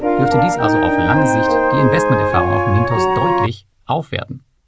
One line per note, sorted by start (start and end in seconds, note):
0.00 0.29 D4
0.00 0.27 F4
0.00 1.16 A#4
0.00 0.57 F5
0.27 0.59 A#3
0.27 0.56 D4
0.57 2.30 D#4
0.57 0.86 D#4
0.57 1.73 G5
0.86 1.14 D4
1.14 1.43 C4
1.14 2.31 C5
1.48 1.75 A#3
1.75 2.32 G#3
1.75 2.89 G#5
2.30 2.90 C#4
2.30 2.88 F4
2.30 3.46 C#5
2.89 3.46 F#3
2.89 3.18 F#4
2.89 3.46 A#5
3.18 3.46 F4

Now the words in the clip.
dürfte dies also auf lange Sicht die Investmenterfahrung auf Mintos deutlich aufwerten.